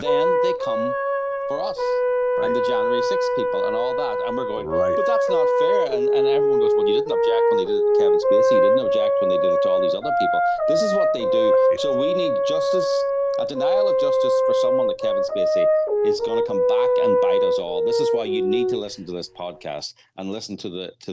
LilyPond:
\new Staff \with { instrumentName = "horn" } { \time 4/4 \tempo 4 = 102 b'4 cis''2 b'4~ | b'1 | cis''4 b'4 gis'2 | ais'4 gis'4 c''4 cis''4~ |
cis''4 f''4 dis''4 c''4 | cis''2. c''4~ | c''4. cis''8 dis''4 gis'8 ais'8 | b'2 ais'4 fis'4 | }